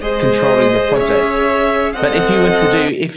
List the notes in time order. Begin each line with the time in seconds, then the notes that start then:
0.00 G#3 G#4 C5 D#5
0.95 C#4 C#5 E5
1.92 C4 A4 D#5 F#5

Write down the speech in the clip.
controlling the project. But if you were to do, if